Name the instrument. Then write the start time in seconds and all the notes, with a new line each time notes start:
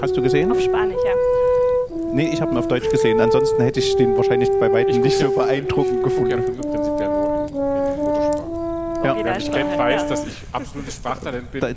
horn
0.00 F#4
0.93 B4
1.90 E4
2.80 A4
3.74 G4
5.61 F#4
6.58 D4
7.51 C#4
7.96 D4
8.42 E4
9.37 D4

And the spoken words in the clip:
Hast du gesehen? Auf Spanisch, ja. Nee, ich habe ihn auf Deutsch gesehen. Ansonsten hätte ich den wahrscheinlich bei weitem nicht so beeindruckend ich, gefunden. Ich ja Filme prinzipiell nur in, in Muttersprache. Ja. Wer mich kennt, weiß, ja. dass ich absolutes Sprachtalent bin.